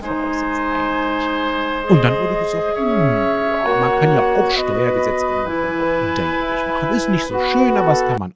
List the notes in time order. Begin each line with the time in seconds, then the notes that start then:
0.00 G#3 D#4 C5 G#5
1.83 G#4 D#5
2.74 C#4 C#5 E5
3.63 A#3 F#4 F#5
4.54 B3 B4 D#5
5.43 E3 E4 G#5
6.39 E4
7.27 B3 F#4 F#5
7.73 A4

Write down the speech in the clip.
voraussetzt, eigentlich. Und dann wurde gesagt, ja, man kann ja auch Steuergesetzänderungen auch unterjährig machen. Ist nicht so schön, aber das kann man